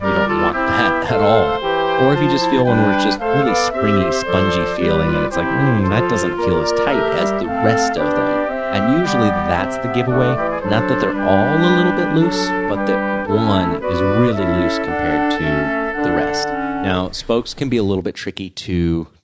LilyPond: <<
  \new Staff \with { instrumentName = "flute" } { \time 4/4 \tempo 4 = 113 d''4 e''4 f''4 g''4 | a''4 g''4 f''4 e''4 | d''2 c''2 | d''4 e''4 f''4 d''4 |
e''4 d''4 e''4 d''4 | c''4 b'2 a'4 | b'4 a'4 d''4 e''4 | fis''4 e''4 fis''2 | }
  \new Staff \with { instrumentName = "oboe" } { \time 4/4 ais'8 a'8 g'4 c''2~ | c''4 b'4 c''8 d''8 e''8 c''8~ | c''4 b'4 g'4 a'4 | ais'2 a'4 g'4~ |
g'2. fis'8 g'16 gis'16 | a'4 g'2 a'4 | g'4 e'4 b'4 a'4~ | a'1 | }
  \new Staff \with { instrumentName = "clarinet" } { \time 4/4 g'8 f'8 e'4 a'4 g'4 | f'8 e'8 d'4 a'4 g'4 | a'4 g'8 f'8 e'4 f'4~ | f'4 g'4 c'4 d'4 |
c'4 b4 c'8 b8 a4 | d'1~ | d'4 cis'4 fis'4 e'4 | d'4 cis'4 d'4 cis'4 | }
  \new Staff \with { instrumentName = "bassoon" } { \time 4/4 g4 c'8 b8 a4 e4 | f4 g4 a8 b8 c'4 | f4 g4 c4 f4 | ais4 a8 g8 a4 b4 |
c'4 g4 c4 d8 e8 | fis4 g2 fis4 | g4 a4 b4 cis'4 | d'4 a4 d2 | }
>>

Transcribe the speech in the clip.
You don't want that at all. Or if you just feel one where it's just really springy, spongy feeling, and it's like, mm, that doesn't feel as tight as the rest of them. And usually that's the giveaway. Not that they're all a little bit loose, but that one is really loose compared to the rest. Now, spokes can be a little bit tricky to